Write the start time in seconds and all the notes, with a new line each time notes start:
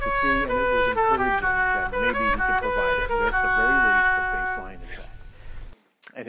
0.00 C#5
0.48 B4
0.95 A4
1.18 G4
1.41 F#4
1.92 B4
2.13 C#5
2.38 F#4
2.61 B4
3.09 A#4
3.31 F#4